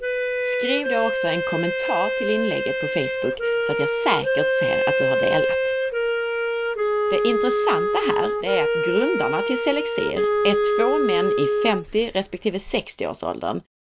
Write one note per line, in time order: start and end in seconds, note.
0.00 0.82 B4
0.82 3.36 C5
3.38 4.23 A#4
4.23 5.92 C5
5.92 6.75 A#4
6.75 8.44 G#4
8.45 10.14 A#4
10.14 11.83 G#4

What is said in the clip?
Skriv då också en kommentar till inlägget på Facebook så att jag säkert ser att du har delat. Det intressanta här, det är att grundarna till Selexer är två män i 50 respektive 60-årsåldern